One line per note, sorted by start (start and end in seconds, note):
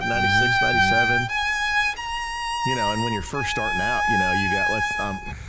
0.00 1.28 G5
1.28 1.95 G#5
1.96 3.29 A#5
3.34 5.33 G#5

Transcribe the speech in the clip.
mm-hmm. 96, mm-hmm. 97. You know, and when you're first starting out, you know, you got, let's, um,